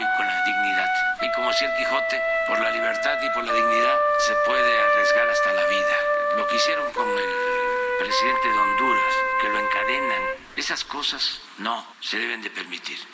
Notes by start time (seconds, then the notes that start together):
0.00 F#5
1.18 E5
3.47 D5
6.96 B4
8.09 C5